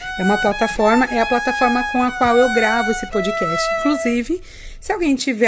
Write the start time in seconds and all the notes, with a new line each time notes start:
0.00 F#5
0.51 G#5
0.79 A5
1.06 G#5
2.07 F#5
3.12 E5